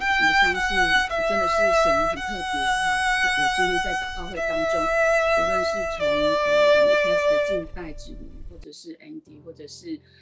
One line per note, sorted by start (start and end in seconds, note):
0.00 0.54 G5
0.54 1.09 F#5
1.10 2.16 E5
2.16 4.34 F#5
4.36 6.00 E5
6.00 7.63 D5